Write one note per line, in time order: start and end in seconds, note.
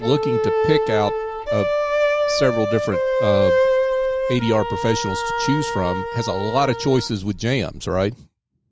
0.00 1.46 A4
1.46 2.91 D5
2.91 4.38 C5
4.38 7.08 A#4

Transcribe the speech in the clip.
looking to pick out uh, several different uh, ADR professionals to choose from has a lot of choices with Jams, right?